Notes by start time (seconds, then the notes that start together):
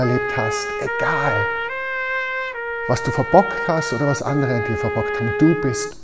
0.02 G#4
0.86 A#4
1.69 C5
2.54 A#4
4.26 G#4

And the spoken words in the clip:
erlebt hast. Egal, was du verbockt hast oder was andere in dir verbockt haben, du bist